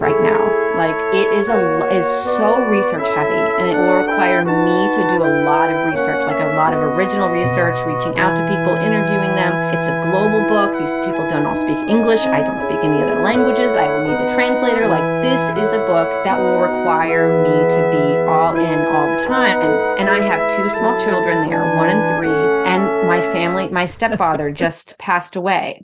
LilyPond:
<<
  \new Staff \with { instrumentName = "trumpet" } { \time 4/4 \tempo 4 = 81 cis''2. d''4 | e''4 fis''8 g''8 a''4 g''4 | fis''8 e''8 dis''2 gis''4~ | gis''2~ gis''8 fis''8 gis''4~ |
gis''2 fis''2 | gis''4 fis''2 e''4~ | e''4 gis''4 fis''4 e''4 | a''4 gis''4 fis''8. e''4~ e''16 | }
  \new Staff \with { instrumentName = "horn" } { \time 4/4 gis'4 a'4 cis''4 b'4 | a'2 b'2 | cis''4 b'2.~ | b'1 |
dis''4 gis'4 cis''4 b'4~ | b'4 cis''4 b'8 fis'8 gis'4~ | gis'4 b'2. | a'4 b'4 a'2 | }
  \new Staff \with { instrumentName = "trombone" } { \time 4/4 e'2 fis'2 | e'4 d'8 e'8 fis'4 e'4 | cis'4 fis'2 e'4~ | e'1 |
dis'4 e'2 dis'4 | e'2 dis'4 b4~ | b4 e'4 dis'4 e'4~ | e'4 d'4 cis'2 | }
  \new Staff \with { instrumentName = "tuba" } { \time 4/4 a2 ais4 b4 | cis'4 d'4 dis'4 e'4 | ais4 b4 b,4 e4~ | e2 e'4. dis'8 |
cis'8 c'8 cis'8 b8 a4 b4 | e4 a4 b4 e4~ | e4 e'4 b8 a8 gis4 | fis4 e4 a2 | }
>>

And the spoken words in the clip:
right now. Like it is a is so research heavy and it will require me to do a lot of research, like a lot of original research, reaching out to people, interviewing them. It's a global book. These people don't all speak English. I don't speak any other languages. I will need a translator. Like this is a book that will require me to be all in all the time. And I have two small children there, 1 and 3, and my family, my stepfather just passed away.